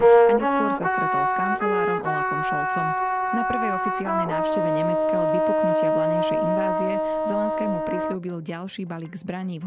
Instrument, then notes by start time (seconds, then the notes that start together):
trombone
0.00 A#3
0.40 C#4
0.83 F#4
1.60 G#4
2.05 F#4
4.05 E4
4.29 D#4